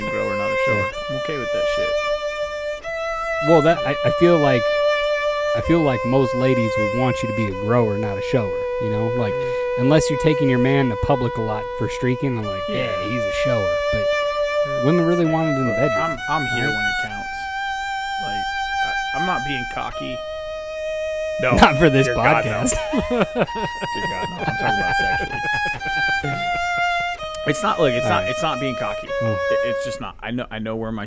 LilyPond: \new Staff \with { instrumentName = "violin" } { \time 4/4 \tempo 4 = 64 c''4 d''2 e''4 | d''2 c''2 | b'1~ | b'4~ b'16 d''2~ d''8.~ |
d''16 e''4 fis''4 g''4.~ g''16~ | g''4~ g''16 dis''2~ dis''8.~ | dis''4 ais''4 g''4 gis''8 g''8 | f''4 dis''2 cis''4 | }